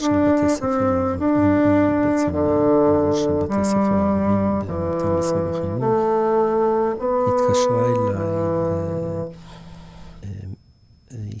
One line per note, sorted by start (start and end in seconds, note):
0.00 0.58 D4
0.60 1.17 C4
1.19 2.32 D4
2.32 3.47 D3
3.48 4.63 G3
4.67 5.80 E3
5.80 6.95 A3
6.99 8.13 B3
8.13 9.28 E3